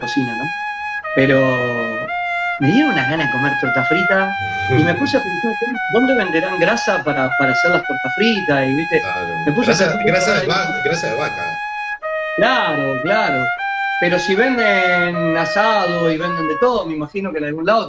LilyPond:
\new Staff \with { instrumentName = "trumpet" } { \time 4/4 \tempo 4 = 115 gis''2 dis''2 | f''4 g''4 gis''4 f''4 | g''4. gis''4. fis''4 | gis''4. fis''8 f''4 fis''4 |
gis''2. f''4 | fis''4 gis''2 dis''4~ | dis''4 f''4 g''4 gis''8 fis''8 | f''4 dis''2 cis''4 | }